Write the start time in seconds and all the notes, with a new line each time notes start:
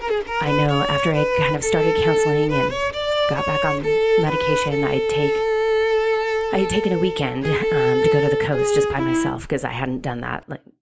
0.00 A#4
0.09 G#4
0.27 A#4
0.45 B4
0.68 C#5
1.13 B4
1.61 A4
2.49 B4
2.70 C#5
2.92 D5
3.35 C#5
3.83 A4
4.27 B4
4.70 A4
7.42 G#4
7.60 A4
8.52 G#4
8.98 E4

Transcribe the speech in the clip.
I know after I kind of started counseling and got back on medication, I'd take I had taken a weekend um, to go to the coast just by myself because I hadn't done that like